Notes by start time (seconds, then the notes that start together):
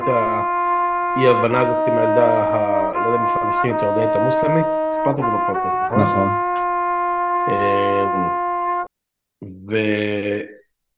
0.00 F4
1.48 D#4
2.94 F4
3.68 D#4
5.21 F4
5.54 F#4
5.92 F4